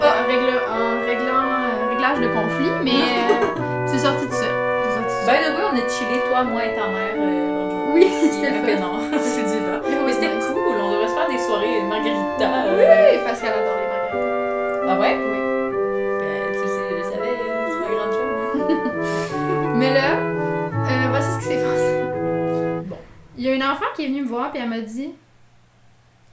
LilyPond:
<<
  \new Staff \with { instrumentName = "trumpet" } { \time 4/4 \tempo 4 = 84 d''4 e''4 d''8 cis''8 d''4 | cis''4 b'4 d''4 cis''4 | d''4 e''4 fis''2~ | fis''4.~ fis''16 g''4 a''4~ a''16~ |
a''4.~ a''16 g''4 f''4~ f''16~ | f''8. e''4~ e''16 d''2 | e''4 cis''4 d''4 cis''8 b'8~ | b'4 a'4 b'4 gis'4 | }
  \new Staff \with { instrumentName = "horn" } { \time 4/4 b'4 cis''4 b'2 | ais'4 fis'4 b'4 cis''4 | b'4 a'2.~ | a'8. d''4 c''2~ c''16~ |
c''8. d''2 c''4 d''16~ | d''4~ d''16 c''8. b'2~ | b'4 a'4. gis'8 a'4 | gis'4 e'4 fis'4 e'4 | }
  \new Staff \with { instrumentName = "trombone" } { \time 4/4 fis'4 g'8 fis'4. g'8 e'8 | cis'8 d'16 e'16 d'4 fis'2~ | fis'4 e'4 d'2~ | d'8. a'4 g'4 f'4~ f'16~ |
f'4.~ f'16 g'4 a'4 g'16~ | g'1 | e'2 d'8 e'8 fis'4 | e'8 d'8 cis'4 b2 | }
  \new Staff \with { instrumentName = "tuba" } { \time 4/4 b4 ais4 b4 e4 | fis4 b,4 b4 ais4 | b4 cis'4 d'2~ | d'4.~ d'16 e'4 f'4~ f'16~ |
f'16 e'8 d'8 c'8 ais4 a4 b16~ | b8. c'4~ c'16 g2 | gis4 a8 cis'8 fis8 e8 d4 | e4 a,4 dis4 e4 | }
>>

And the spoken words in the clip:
Ah. en régla- en réglant, euh, réglage de conflit, mais euh, c'est sorti de ça. C'est sorti de ça. The way, on a chillé, toi, moi et ta mère, euh, l'autre jour. Oui, c'était le fun. non, c'est was Mais c'était nice. cool, on devrait se faire des soirées margarita. Oui, euh. parce qu'elle adore les margaritas. Ah ouais? Oui. Tu le sais, je le savais, euh, c'est ma grande chum, là. Mais là, euh, voici ce qui s'est passé. Bon. Il y a une enfant qui est venue me voir, puis elle m'a dit.